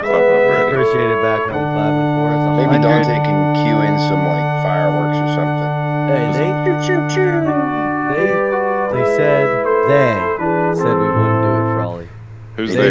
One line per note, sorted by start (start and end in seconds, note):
0.00 0.74 G#3
0.00 0.74 B3
0.00 0.74 B4
0.00 0.76 E5
0.74 1.50 A3
0.74 1.48 E4
0.74 8.15 A4
0.74 1.50 C#5
1.51 7.42 D3
1.51 7.45 D4
1.51 7.44 F#5
7.42 8.16 D4
7.42 8.17 F#4
7.42 8.94 D5
8.16 8.90 G3
8.16 8.51 G4
8.16 10.01 B4
8.51 8.88 F#4
8.92 9.63 G#3
8.92 10.38 E4
8.92 9.64 E5
9.63 10.37 A3
9.63 10.38 C5
10.03 10.40 A4
10.37 11.12 E3
10.37 10.75 D4
10.37 11.15 G#4
10.37 10.75 B4
10.77 11.89 C4
10.77 11.90 A4
11.14 11.88 A2
11.14 11.89 E4